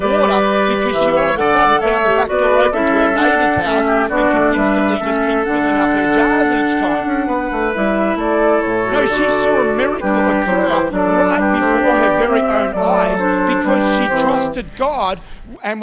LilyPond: <<
  \new Staff \with { instrumentName = "flute" } { \time 4/4 \tempo 4 = 132 d''2 e''4 fis''4 | e''4 d''4 e''4 fis''4 | e''4 d''4 e''2 | fis''1~ |
fis''4 e''4 d''4 cis''4 | d''2 b'4 c''4 | d''4 b'8 c''8 d''4 e''4 | d''4 c''4 b'4 c''4 | }
  \new Staff \with { instrumentName = "oboe" } { \time 4/4 b'2~ b'8 cis''8 d''4 | cis''4 b'4 a'2~ | a'8 g'8 fis'4 b'4 a'4~ | a'1 |
b'2 a'2~ | a'2 g'2 | a'4 g'2. | a'2 g'2 | }
  \new Staff \with { instrumentName = "clarinet" } { \time 4/4 g'2. a'4~ | a'8 g'8 fis'4 e'4 d'4 | cis'4 d'2 cis'4 | d'1~ |
d'4 e'2~ e'8 fis'16 g'16 | fis'2 d'4 e'4 | d'2. c'4 | a4 d'2 c'4 | }
  \new Staff \with { instrumentName = "bassoon" } { \time 4/4 g2 e4 d4 | a4 b4 cis'4 d'4 | a4 b8 a8 g4 a4 | d2. d'8 cis'8 |
b8 a8 g4 a4 a,4 | d2 g4 fis8 e8 | fis4 g8 a8 b4 c'4 | fis2 g4 e4 | }
>>